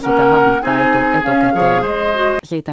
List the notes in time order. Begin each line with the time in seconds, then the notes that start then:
0.00 A#3 C#4 A#4 F#5
0.61 C4 D#4 G#4 G#5
1.23 C#4 F5
1.52 F3 G#4 C#5
1.81 G#3 C5 D#5
2.14 F#4